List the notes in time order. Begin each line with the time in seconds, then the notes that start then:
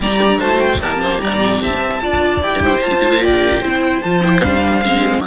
0.00 G3 G4 D5 A#5
0.38 A3 F#4 C5 A5
0.60 G5
0.79 A#3 G4 A#4 A5
1.01 C5
1.19 G3 D5 A#5
1.60 C4 E5 A5
2.01 D4 F4 D5
2.42 E4 G4 G5
2.63 C5
2.82 F4 A5
3.22 A#3 D5 G5
3.60 C4 E4 C5
4.01 F3 F4 A5
4.23 E4 G5
4.41 G3 D4 F5
4.84 G#3 C4